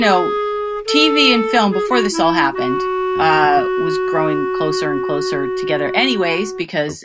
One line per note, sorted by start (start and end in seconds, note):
0.00 0.84 G#4
0.85 1.69 A4
1.69 1.88 G#4
1.88 2.10 F#4
2.10 2.51 E4
2.51 6.63 F#4